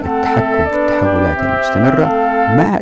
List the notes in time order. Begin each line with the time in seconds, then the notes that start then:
0.00 A3 C4 A4 F#5
0.36 E5
0.64 B3 D4 D5
1.03 G4
1.34 C4 E5
2.00 A3 A4 F5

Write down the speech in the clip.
التحكم في التحولات المستمرة مع